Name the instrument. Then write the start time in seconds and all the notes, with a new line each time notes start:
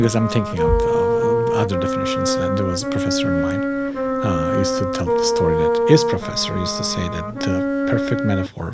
bassoon
0.00 G#3
0.56 A#3
1.69 C4
2.79 C#4
3.94 C4
5.05 A#3
6.20 G#3
7.33 C#4